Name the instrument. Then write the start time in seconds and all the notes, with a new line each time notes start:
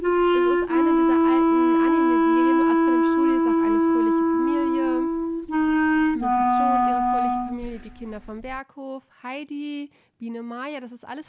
clarinet
0.00 F4
0.67 E4
5.48 D#4
6.17 B3